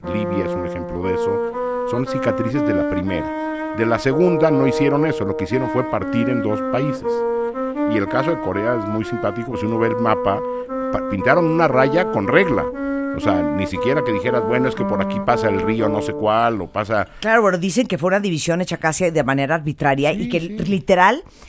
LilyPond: \new Staff \with { instrumentName = "bassoon" } { \time 4/4 \tempo 4 = 118 f2 ais4 b4 | c'4 d'4 dis'2 | dis2~ dis8. dis'4 cis'16~ | cis'8. c'4 ais4 c'8 d'8 dis'16~ |
dis'8. e'4 f'4 b4~ b16~ | b4 c'4 b4 a4 | b4 cis'4 d'4 b4 | a4 g4 a4 d4 | }